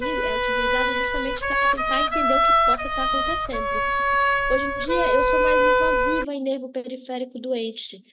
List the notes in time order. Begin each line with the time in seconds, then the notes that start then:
0.01 B4
1.40 C#5
1.77 D#5
2.11 E5
2.77 D#5
3.52 C#5
4.88 B4